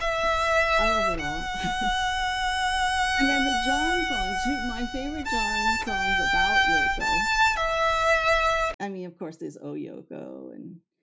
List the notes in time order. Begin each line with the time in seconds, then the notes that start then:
0.00 E5
1.18 F#5
5.25 A5
5.86 G5
6.99 A5
7.56 E5